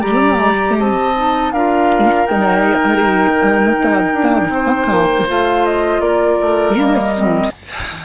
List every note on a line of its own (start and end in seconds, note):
0.00 0.76 G3
0.00 1.13 G4
0.00 0.75 D5
0.00 0.76 A#5
0.78 1.51 C4
0.78 1.52 D#5
0.78 1.52 A5
1.15 1.52 D#4
1.51 2.26 D4
1.51 2.27 F4
1.51 4.52 A#4
1.51 2.26 F5
2.26 3.01 D#4
2.26 5.27 D#4
2.26 5.26 G5
3.01 3.76 D#3
3.79 4.13 D#4
4.13 4.49 D4
4.49 4.86 C4
4.49 6.02 C5
4.90 5.28 A#3
5.27 6.00 A3
5.27 6.74 F4
5.27 5.65 F5
5.65 6.01 D#5
6.00 6.37 A#3
6.00 7.50 A#4
6.00 6.76 D5
6.41 6.76 A3
6.74 7.50 G3
6.74 7.12 A#3
6.74 7.50 D#5
7.16 7.50 C4